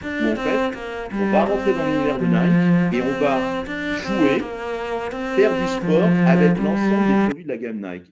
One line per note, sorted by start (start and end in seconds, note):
0.02 0.36 D4
0.36 0.72 C4
0.73 1.10 A#3
1.11 1.46 G3
1.46 2.19 C4
2.19 2.92 F3
2.92 3.66 C4
3.66 4.02 D4
4.03 4.39 C4
4.39 5.11 A#3
5.11 5.82 C4
5.82 6.55 F3
6.58 7.31 G3